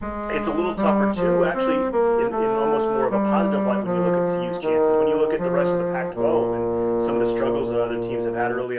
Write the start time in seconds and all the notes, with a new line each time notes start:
0.01 G#3
0.76 G3
1.15 F3
1.53 C4
1.92 A#3
2.31 A3
3.09 G3
3.84 F3
4.61 D#3
5.37 F3
6.14 A#2